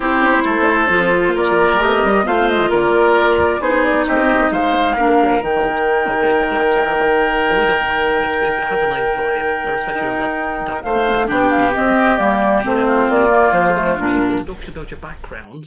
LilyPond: <<
  \new Staff \with { instrumentName = "flute" } { \time 4/4 \tempo 4 = 133 c''2. d''4 | dis''4 f''8 dis''8 d''2 | c''8 d''8 dis''4 f''2 | g''1~ |
g''1~ | g''1 | f''4 g''8 f''8 dis''4 d''4 | c''4 d''4 c''4 ais'4 | }
  \new Staff \with { instrumentName = "oboe" } { \time 4/4 g'4 a'2 ais'4~ | ais'4 c''4 ais'2 | gis'4 g'4 c''4 ais'4~ | ais'1~ |
ais'1~ | ais'1 | c''4 g'2.~ | g'8 f'2.~ f'8 | }
  \new Staff \with { instrumentName = "clarinet" } { \time 4/4 e'2 f'2 | g'4 f'2. | dis'2. d'4 | dis'1~ |
dis'1~ | dis'1~ | dis'4 d'4 c'4 ais4 | c'4. ais4 a8 d'4 | }
  \new Staff \with { instrumentName = "bassoon" } { \time 4/4 c'4 a4 f4 ais4 | a8 g8 a4 ais2 | b4 c'4 gis4 ais4 | dis1~ |
dis1~ | dis2 dis'2 | a4 b4 c'4 g4 | a4 ais4 f4 ais,4 | }
>>